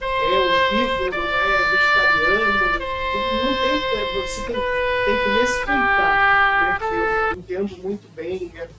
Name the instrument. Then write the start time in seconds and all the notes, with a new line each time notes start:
oboe
0.00 C5
1.11 D5
2.79 C5
4.53 B4
5.66 G4
6.80 A4